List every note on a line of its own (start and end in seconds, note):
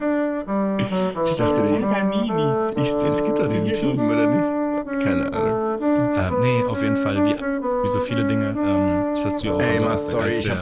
0.00 0.44 D4
0.47 0.90 G3
0.90 1.12 F#3
1.14 1.36 E3
1.37 1.80 D3
1.80 2.25 G3
2.27 2.72 A3
2.74 3.95 D3
3.95 4.85 D4
4.85 5.30 C#4
5.32 5.78 A3
5.79 6.24 D4
6.28 6.70 B3
6.70 7.13 C#4
7.13 7.36 D4
7.39 7.61 C#4
7.61 8.06 B3
8.08 8.53 C#4
8.53 9.43 D4
9.43 10.44 D3